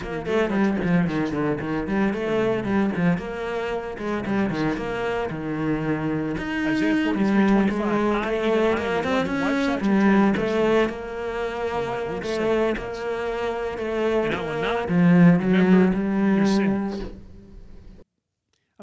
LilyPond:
\new Staff \with { instrumentName = "cello" } { \time 4/4 \tempo 4 = 113 ais8 a8 g8 f8 dis8 d8 dis8 g8 | a4 g8 f8 ais4. gis8 | g8 dis8 ais4 dis2 | dis'4. g4 gis4 a8~ |
a8 ais8 c'8 cis'4 g4 a8~ | a8 ais2~ ais8 a4 | ais2 a4 ais4 | f4 fis4 g2 | }